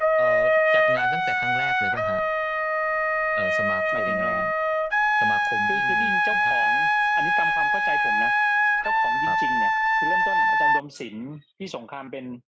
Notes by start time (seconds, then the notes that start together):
0.00 D#5
0.97 F#5
1.95 D#5
4.90 G#5
8.83 A5